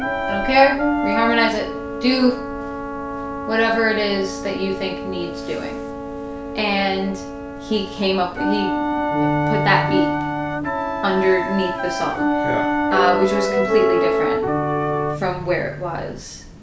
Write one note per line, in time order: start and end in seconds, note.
0.00 0.77 C#4
0.00 0.75 E4
0.00 12.90 A4
0.00 0.76 G5
0.75 1.51 D4
0.75 1.52 D4
0.75 1.53 F5
1.52 8.36 A3
1.52 8.36 C#4
1.52 8.35 E5
8.35 10.63 D4
8.35 9.11 D4
8.35 10.63 F#5
9.11 9.87 D3
9.89 10.63 D4
10.63 12.15 C#4
10.63 12.15 E4
10.63 11.77 A5
11.77 12.15 G5
12.15 13.29 D4
12.15 12.91 D4
12.15 12.91 F#5
12.90 13.67 G3
12.90 13.66 B4
12.90 14.43 E5
13.29 13.48 C#4
13.50 13.65 B3
13.65 14.43 A3
13.65 14.41 C#4
13.65 15.19 A4
14.42 15.20 D3
14.42 15.18 F#4
14.42 15.22 D5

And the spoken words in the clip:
I don't care. Reharmonize it. Do whatever it is that you think needs doing. And he came up, he put that beat underneath the song Yeah. uh, which was completely different from where it was.